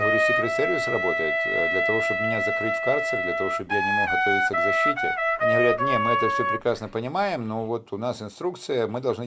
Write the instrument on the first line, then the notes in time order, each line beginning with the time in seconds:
trumpet
0.00 D#5
0.42 E5
3.69 G#5
4.07 F#5
4.52 E5
4.96 F#5
5.17 E5
5.39 D#5
5.77 C#5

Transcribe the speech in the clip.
Говорю, секрет-сервис работает э, для того, чтобы меня закрыть в карцер, для того, чтобы я не мог готовиться к защите. Они говорят, не, мы это все прекрасно понимаем, но вот у нас инструкция, мы должны